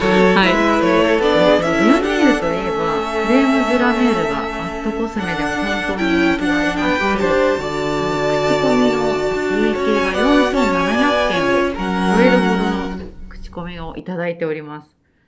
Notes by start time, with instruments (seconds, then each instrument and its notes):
0.00 cello F#3, viola F#4, violin A4 C#5
0.41 cello G#3, viola E4, violin B4 E5
0.79 cello A3, violin C#5
1.03 violin A4
1.19 cello B3, viola D4, violin D5
1.43 violin G#4
1.62 cello C#4, viola E4, violin A4 E5
2.00 viola D4, cello D4, violin F#5
2.40 cello A3, viola C#4, violin E5
5.17 viola D4, cello D4, violin F#5
5.97 cello C#4, viola E4, violin G5
6.39 cello D4, viola D4, violin F#5
6.76 cello B3, violin B4 G5
6.99 cello G3, viola G4
7.17 cello D4, violin C5 A5
7.57 cello D3, viola F#4, violin D5
9.34 cello D4
9.73 cello C#4, violin C#5
9.94 violin G#5
10.12 cello B3, violin D5 F#5
10.52 cello C#4, violin C#5 A5
10.72 violin G#5
10.93 cello B3, violin D5
11.31 cello C#4, viola F4, violin C#5
11.74 cello F#3, viola C#4, violin A#4 F#5